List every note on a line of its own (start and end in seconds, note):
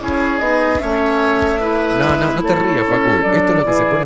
0.00 0.39 C#4
0.00 0.40 E4
0.00 0.81 G#4
0.00 0.38 C#5
0.38 0.80 B3
0.38 0.78 D#4
0.38 0.78 D#5
0.78 2.03 A3
0.78 1.59 C#4
0.78 1.60 C#5
0.78 2.40 E5
1.60 3.22 E4
1.60 2.41 B4
2.03 2.41 G#3
2.41 2.81 A3
2.41 3.65 A4
2.41 3.23 C#5
2.86 3.24 C#4
3.23 3.63 F#3
3.23 3.64 D4
3.23 4.03 D5
3.63 4.03 E3
3.63 4.03 E4
3.63 4.03 G#4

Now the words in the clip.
No, no, no te rías, Facu. Esto es lo que se pone